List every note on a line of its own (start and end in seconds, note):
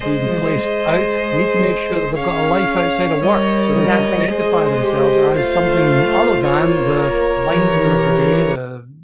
0.00 2.16 G#3
0.00 3.22 G#4
0.00 2.14 C5
0.00 2.14 D#5
2.14 3.21 C#4
2.14 4.29 C#5
2.14 3.21 F5
3.21 4.27 G3
3.21 4.28 A#4
3.21 5.35 D#5
4.27 5.34 G#3
4.27 4.81 G#4
4.27 6.96 C5
4.81 5.35 G4
5.35 6.44 A3
5.35 7.49 F4
5.35 6.43 F5
6.43 7.49 A#3
6.43 8.56 C#5
6.96 8.56 A#4
7.49 8.56 E3
7.49 8.56 G4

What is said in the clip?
being Mhm. placed out, need to make sure that they've got a life outside of work, so they can identify themselves as something other than the linesman of the day, the